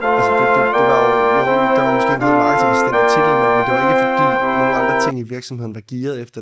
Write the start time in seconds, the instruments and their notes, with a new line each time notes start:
0.00 bassoon A3, trombone F4, saxophone C5, trumpet F5
0.71 bassoon A#3, saxophone D5, trumpet G5
1.44 bassoon C4, trombone E4, saxophone C5
1.81 saxophone A#4
2.18 bassoon D4, trombone F4, saxophone A4, trumpet F5
2.57 bassoon C4
2.91 bassoon A#3, saxophone D5, trumpet G5
3.67 bassoon C4, saxophone C5
4.39 bassoon C3, trombone E4
4.75 saxophone A#4